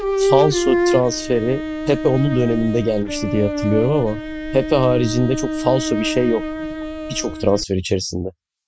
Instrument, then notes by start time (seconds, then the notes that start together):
viola
0.00 G4
0.51 F4
1.02 D#4
3.06 D4
4.05 D#4